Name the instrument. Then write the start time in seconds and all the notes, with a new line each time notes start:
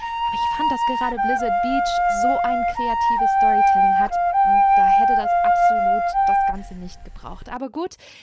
flute
0.00 A#5
1.16 G5
1.38 F5
2.74 A#5
3.18 G5
4.10 F5
4.32 G5
5.21 F5
6.12 G5